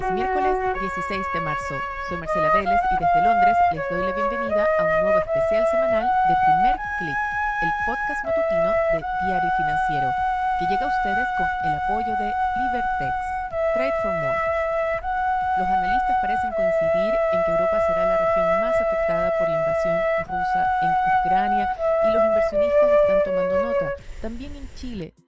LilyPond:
\new Staff \with { instrumentName = "flute" } { \time 4/4 \tempo 4 = 80 fis'4 cis''2 dis''8 f''16 fis''16 | f''4 cis''4 dis''4 e''4 | fis''4 gis''2 e''4 | fis''1~ |
fis''2 e''2 | fis''2 e''2~ | e''2. fis''4~ | fis''4 e''4 d''4 cis''4 | }